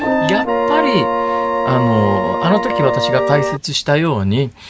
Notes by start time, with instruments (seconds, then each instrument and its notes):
0.00 tuba C4, trombone D#4, horn D#5, trumpet A5
0.44 tuba A#3, trombone F4, horn C#5, trumpet A#5
2.67 horn D5
3.14 trombone G4